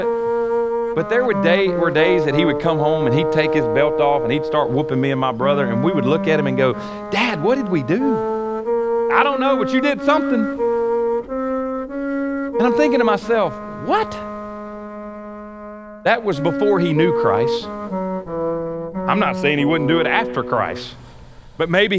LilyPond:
\new Staff \with { instrumentName = "bassoon" } { \time 4/4 \tempo 4 = 92 ais4. gis8 g8 f8 dis8 d8 | dis1~ | dis16 g2 gis4.~ gis16~ | gis16 a4 ais4 c'4 cis'8.~ |
cis'16 ais4 c'4 cis'4 ais8.~ | ais16 gis2.~ gis8.~ | gis4 cis'4 ais4 gis8 fis8 | e4 fis4 b,2 | }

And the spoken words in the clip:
it, but there were, day, were days that he would come home and he'd take his belt off and he'd start whooping me and my brother, and we would look at him and go, Dad, what did we do? I don't know, but you did something. And I'm thinking to myself, what? That was before he knew Christ. I'm not saying he wouldn't do it after Christ, but maybe